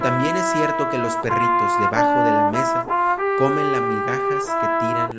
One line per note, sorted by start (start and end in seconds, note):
0.00 1.26 E4
1.29 1.93 F4
1.93 2.53 D4
2.53 2.85 E4
2.89 3.18 F4
3.18 4.45 G4
4.46 5.10 E4